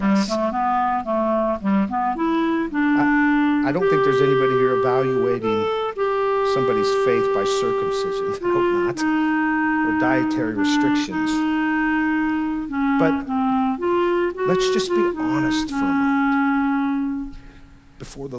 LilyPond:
\new Staff \with { instrumentName = "clarinet" } { \time 4/4 \tempo 4 = 111 g8 a8 b4 a4 g8 b8 | e'4 d'2 g'4~ | g'2 a'4 g'4~ | g'2.~ g'8 f'8~ |
f'8 dis'2. d'8~ | d'8 dis'2. cis'8~ | cis'8 c'4 f'4 fis'4 f'8 | dis'4 cis'2. | }